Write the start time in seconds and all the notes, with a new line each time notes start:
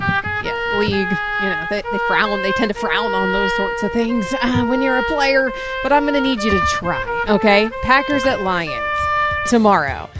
0.00 G4
0.23 G#4
0.44 A#4
0.90 G#4
1.84 A#4
2.24 C5
2.75 A#4
4.08 C5
4.52 A#4
5.46 C5
5.91 A#4
6.37 D5
6.83 C5
7.06 A#4
7.26 A4
7.70 C5
8.66 D5